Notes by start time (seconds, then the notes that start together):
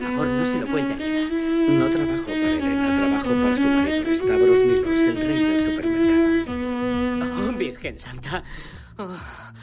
0.00 B3
0.66 C#4
0.99 D#4
1.29 E4
2.28 D#4
2.60 C#4
3.24 B3
3.56 C#4
3.87 D#4
4.04 E4
4.20 F#4
4.84 E4
5.15 D#4
5.83 E4
6.46 B3